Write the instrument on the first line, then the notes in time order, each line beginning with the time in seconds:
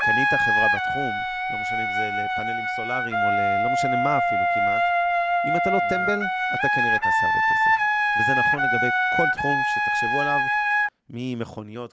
trumpet
0.00 G#5
0.76 F#5
3.11 F5
6.20 F#5
6.60 G#5
7.01 A5
7.78 G#5
8.57 F#5
9.36 G#5